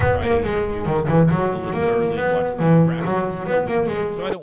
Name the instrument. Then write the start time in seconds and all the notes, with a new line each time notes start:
double bass
0.00 B3
0.21 A#3
0.43 G#3
0.85 D#3
1.08 E3
1.30 F#3
1.73 A#3
2.16 B3
2.59 E3
3.04 F#3
3.46 B3
3.67 A#3
3.87 G#3